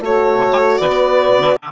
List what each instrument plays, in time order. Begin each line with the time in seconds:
0.00 bassoon A3, horn F#4, saxophone A4, violin C#5
0.78 bassoon B3, saxophone B4, violin D5